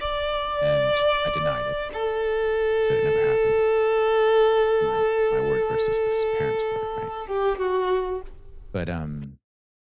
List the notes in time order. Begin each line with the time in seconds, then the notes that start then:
0.00 D5
1.93 A4
7.27 G4
7.58 F#4